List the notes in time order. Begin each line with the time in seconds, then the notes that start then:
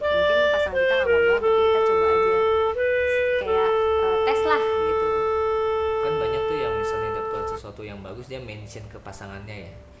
0.00 D5
0.72 C5
1.05 A#4
1.40 A4
2.75 B4
3.45 A4